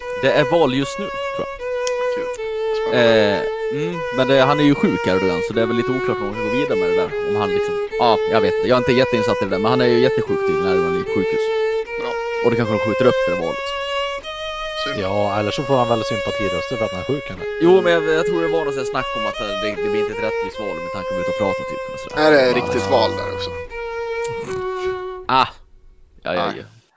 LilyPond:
\new Staff \with { instrumentName = "violin" } { \time 4/4 \tempo 4 = 76 b'4 cis''4 b'4 a'4~ | a'4 b'4 ais'4 fis'4 | b'8 a'8 gis'4 a'4 b'4 | a'4 g'4 a'4 ais'4 |
c''4 cis''4 dis''4 cis''4~ | cis''2 gis'2 | cis''8 dis''8 gis'8 ais'8 c''2 | b'2 ais'4 fis'4 | }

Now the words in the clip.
Det är val just nu, tror jag. Kul. Spännande. Eh, mm, men det, han är ju sjuk Erdogan, så det är väl lite oklart om de kan gå vidare med det där. Om han liksom, ja, jag vet inte, jag är inte jätteinsatt i det där, men han är ju jättesjuk tydligen, Erdogan ligger på sjukhus. Bra. Och det kanske de skjuter upp det där valet. Synd. Ja, eller så får han väl sympatiröster för att han är sjuk kanske. Jo, men jag, jag tror det var något snack om att eh, det, det blir inte ett rättvist val om inte han kommer ut och prata typ. Eller sådär. Är det Bara, riktigt val där också? Ah, ja, ja, Nej.